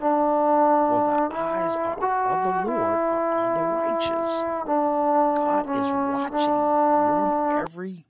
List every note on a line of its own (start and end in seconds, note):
0.00 1.31 D4
1.31 1.97 E4
2.01 2.66 F#4
2.66 4.66 E4
4.66 5.65 D4
5.65 6.31 C#4
6.31 7.64 D4